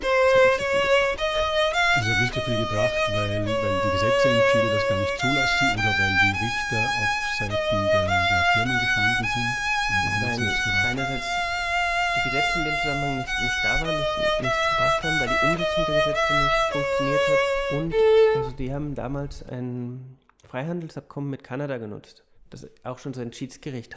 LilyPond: \new Staff \with { instrumentName = "violin" } { \time 4/4 \tempo 4 = 104 c''4 cis''4 dis''4 f''8 fis''8 | dis''2 cis''2~ | cis''4 f''4 g''4 gis''4~ | gis''4 dis''4 f''4 fis''4 |
gis''2 fis''4 f''4~ | f''2. fis''4 | dis''4 e''4 fis''8 e''8 dis''4 | e''4 cis''2 a'4 | }